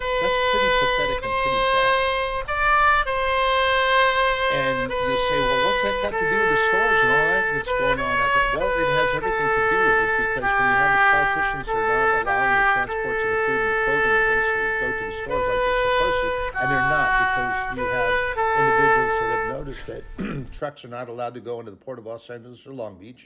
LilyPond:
\new Staff \with { instrumentName = "oboe" } { \time 4/4 \tempo 4 = 98 b'2 c''2 | d''4 c''2. | b'2 a'2~ | a'8 b'8 cis''4 b'4 a'4~ |
a'4 g'2 a'4 | g'4 a'2.~ | a'4 b'2 fis'4~ | fis'4 b'4 a'2 | }